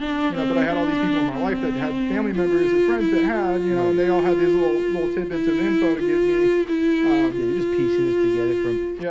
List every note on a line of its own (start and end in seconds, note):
0.00 0.33 D4
0.33 0.66 C4
0.69 1.32 D4
1.32 2.32 C4
2.35 2.99 F4
2.99 3.32 E4
3.32 5.31 F4
5.31 5.98 E4
5.99 6.66 F4
6.68 7.31 E4
7.31 8.98 F4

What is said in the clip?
you know, but I had all these people in my life that had family members or friends that had, you know, and they all had these little little tidbits of info to give me. Um, Yeah, you're just piecing this together from Yeah.